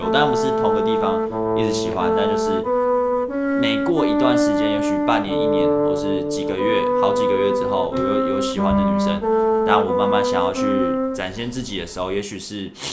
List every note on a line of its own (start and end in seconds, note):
0.00 1.29 A3
1.29 1.95 A2
1.98 2.62 A3
2.62 3.27 B3
3.27 3.93 C#4
3.94 5.26 D4
5.26 6.56 D3
6.56 7.88 B3
7.90 8.55 C4
8.55 9.20 G3
9.20 9.85 A3
9.85 10.51 B3
10.54 11.20 C4